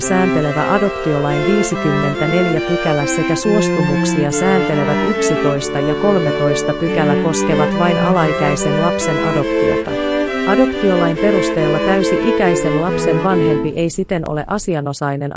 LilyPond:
<<
  \new Staff \with { instrumentName = "violin" } { \time 4/4 \tempo 4 = 140 e''2. f''4 | e''4 f''4 g''2 | a''2 f''4 e''4~ | e''4 d''2.~ |
d''4 b'8 c''8 d''4 e''4 | d''4 e''4 c''4 d''4 | e''4 d''4 c''4 d''4 | c''8 b'8 c''4 b'4 a'4 | }
  \new Staff \with { instrumentName = "violin" } { \time 4/4 g'4 c''2.~ | c''2 d''4 c''4~ | c''2 a'4 ais'4 | a'8 g'8 fis'2. |
a'4 g'8 a'8 b'4 c''4 | b'2 a'4 g'4~ | g'2 a'4 b'4 | a'2 gis'4 e'4 | }
  \new Staff \with { instrumentName = "viola" } { \time 4/4 c'4 g'2 f'4 | g'4 f'2 e'4 | f'4 e'4 d'2 | cis'4 a2. |
d'2 g'2~ | g'4 e'2 d'4 | c'4 d'4 e'4 f'8 e'8~ | e'4 f'8 d'8 b8 c'16 d'16 c'4 | }
  \new Staff \with { instrumentName = "cello" } { \time 4/4 c4 c'4 ais4 a4 | g4 a4 ais4 c'4 | f2 d4 g4 | a4 d2. |
fis4 g4. f8 e8 fis8 | g4 gis4 a4 b4 | c'4 b4 a4 gis4 | a4 d4 e4 a,4 | }
>>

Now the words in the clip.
sääntelevä adoptiolain 54 pykälä sekä suostumuksia sääntelevät 11 ja 13 pykälä koskevat vain alaikäisen lapsen adoptiota. Adoptiolain perusteella täysi-ikäisen lapsen vanhempi ei siten ole asianosainen